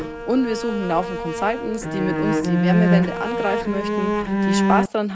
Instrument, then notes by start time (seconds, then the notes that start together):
cello
0.00 A#3
1.84 D#3
2.43 F3
3.05 A#3
3.65 G#3
4.26 G3